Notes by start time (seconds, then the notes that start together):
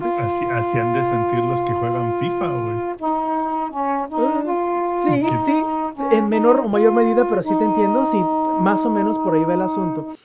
0.00 F4
2.98 D#4
3.70 C#4
4.08 D#4
4.43 F4
5.18 D#4
5.93 C#4
6.29 D#4
6.67 F4
7.40 D#4